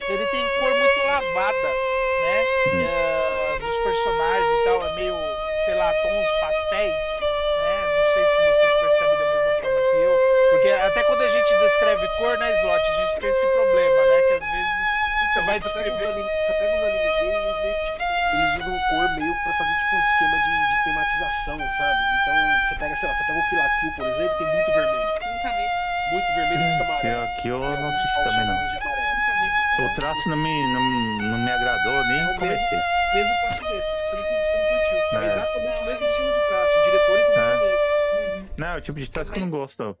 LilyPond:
\new Staff \with { instrumentName = "violin" } { \time 4/4 \tempo 4 = 50 cis''4 c''2 ais'4 | dis''2 d''2 | c''4 d''4 dis''4 c''4 | gis''4 dis''2 f''8 fis''8 |
gis''2 g''4 gis''4 | dis''4 f''2 fis''4 | gis''4 ais''4 fis''4 f''4 | dis''2 d''2 | }